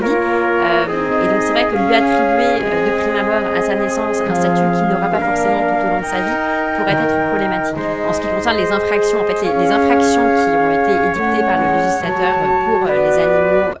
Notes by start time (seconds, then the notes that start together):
0.00 A#3 F4 A#4 C#5
0.86 C4 D#4 G#4 D#5
1.73 C#4 F5
2.60 G#3 C4 D#5
4.27 F3 F5
5.18 A#3 D4 A#4
6.01 D#4 G5
6.89 D#3
7.74 G#3 C5 D#5
8.58 G#4
9.43 C#4 C#5 F5
11.15 A3 C#4 F#5
11.60 G#3
12.03 F#3 F#4 A5
12.86 B3 B4 D5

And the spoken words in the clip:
vie. et donc, c'est vrai que lui attribuer de prime abord à sa naissance un statut qu'il n'aura pas forcément tout au long de sa vie pourrait être problématique. En ce qui concerne les infractions, en fait, les, infractions qui ont été édictées par le législateur pour euh, les animaux